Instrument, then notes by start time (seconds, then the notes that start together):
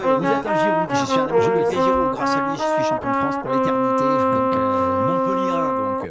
trombone
0.02 C4
0.22 C#4
0.47 D#4
0.88 C#4
1.07 C4
1.29 A#3
1.73 C4
2.19 C#4
2.58 D#4
3.02 C#4
3.45 C4